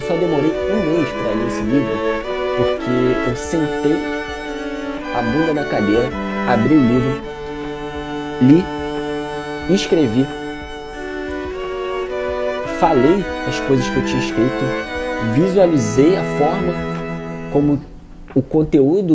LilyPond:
<<
  \new Staff \with { instrumentName = "violin" } { \time 4/4 \tempo 4 = 108 d''2. cis''4 | d''4 e''4 fis''2~ | fis''4 g''4 fis''4 e''4~ | e''4 fis''2.~ |
fis''1~ | fis''4.~ fis''16 d''4 e''4 fis''16~ | fis''8. g''8 a''8 fis''2 e''16~ | e''1 | }
  \new Staff \with { instrumentName = "violin" } { \time 4/4 a'4 b'2 a'4 | b'4 a'2.~ | a'4 b'4 fis'4 b'4 | a'1~ |
a'1~ | a'16 b'8 cis''4 b'4. ais'8 b'16~ | b'4.~ b'16 c''4 b'4~ b'16 | gis'1 | }
  \new Staff \with { instrumentName = "viola" } { \time 4/4 fis'2 e'2 | fis'4 e'4 d'2~ | d'1 | cis'4 d'2.~ |
d'2.~ d'8. fis'16~ | fis'2~ fis'8. e'4 dis'16~ | dis'8. e'2 dis'4~ dis'16 | b1 | }
  \new Staff \with { instrumentName = "cello" } { \time 4/4 d'8 cis'8 b8 a8 gis4 a4 | b4 cis'4 d'2 | cis'4 b4 a4 g4 | a4 d2.~ |
d2.~ d8. d'16~ | d'8. ais4 b4 cis'4 b16~ | b16 a8 g4 a4 b4~ b16 | e1 | }
>>